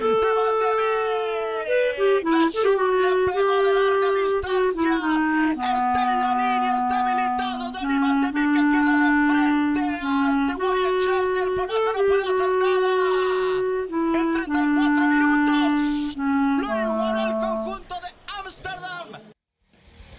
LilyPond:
\new Staff \with { instrumentName = "clarinet" } { \time 4/4 \tempo 4 = 108 a'2. b'8 g'8 | e'8 a'16 g'16 fis'4 g'2 | fis'8 e'8 dis'4 b2~ | b2 cis'4 d'4~ |
d'2 cis'4 fis'4~ | fis'4 a'8 g'8 fis'2~ | fis'4 e'4 d'2~ | d'4 cis'4 a2 | }